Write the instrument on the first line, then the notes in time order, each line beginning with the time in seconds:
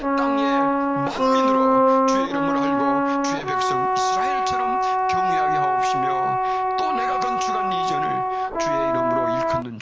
trombone
0.00 C#4
1.16 C4
2.28 C#4
3.42 F#4
8.54 E4